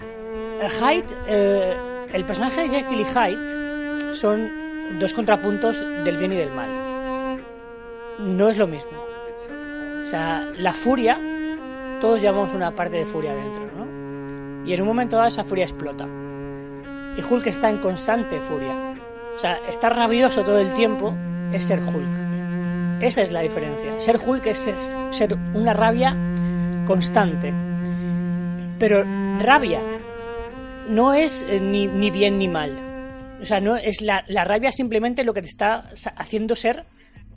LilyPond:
\new Staff \with { instrumentName = "cello" } { \time 4/4 \tempo 4 = 57 a4 b4 c'4 d'4 | dis'4 d'4 c'4 ais4~ | ais4 d'4 dis'4 c'4 | gis4 cis2. |
cis'4 c'4 ais4 c'4 | f2 a4 c'4 | f2.~ f8 g8 | a8 ais8 c'2. | }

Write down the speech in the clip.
Hyde, eh, el personaje de Jekyll y Hyde son dos contrapuntos del bien y del mal. No es lo mismo. O sea, la furia, todos llevamos una parte de furia dentro, ¿no? Y en un momento dado esa furia explota. Y Hulk está en constante furia. O sea, estar rabioso todo el tiempo es ser Hulk. Esa es la diferencia. Ser Hulk es ser una rabia constante. Pero rabia no es eh, ni, ni bien ni mal. O sea, no es la, la rabia es simplemente lo que te está haciendo ser